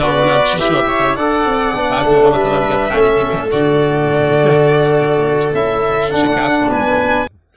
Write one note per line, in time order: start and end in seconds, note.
0.00 0.59 B3
0.00 0.59 F#4
0.00 0.86 B4
0.00 0.58 D5
0.59 1.16 E4
0.59 1.17 G4
0.59 1.16 E5
0.87 1.16 C#5
1.16 1.45 D4
1.16 1.74 A4
1.16 2.03 D5
1.16 2.32 F#5
1.45 1.74 C4
1.74 2.03 B3
1.74 2.91 D4
2.04 2.33 A3
2.04 2.34 A4
2.32 2.91 G3
2.32 2.90 B4
2.32 3.49 E5
2.90 3.51 A3
2.90 3.49 C#4
2.90 6.69 A4
3.50 5.54 D3
3.50 5.54 F#4
3.50 5.54 D5
5.54 6.12 C#4
5.54 6.10 E4
5.54 6.10 E5
6.10 7.27 D4
6.10 6.68 D4
6.10 6.68 F#5
6.68 7.26 B3
6.68 7.27 B4
6.68 7.27 G#5